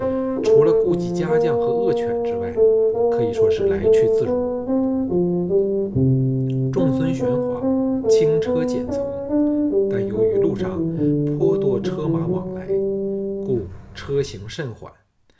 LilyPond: \new Staff \with { instrumentName = "tuba" } { \time 4/4 \tempo 4 = 142 c'4 a4 f4 ais4~ | ais2 a4 ais4 | a8 g8 a4 b4 c'4 | f4 g4 c2 |
c'4 b4 c'4 a4 | b4 cis'4 d'4 g4 | a8 g8 fis8 e8 d4 g4 | fis8 e8 fis4 g2 | }